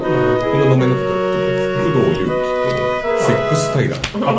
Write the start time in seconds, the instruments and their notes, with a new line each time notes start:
0.00 bassoon B3, clarinet D#4 D#5, viola F#4
0.40 clarinet E4, viola G#4
0.75 bassoon F#3, clarinet F#4 C#5, viola A#4
2.26 bassoon B3, viola B4, clarinet D#5
3.02 bassoon A#3, clarinet G#4 E5
3.40 bassoon G#3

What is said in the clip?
なんだろうね。こんな名前になってた時は工藤祐樹とのセックス対談あ。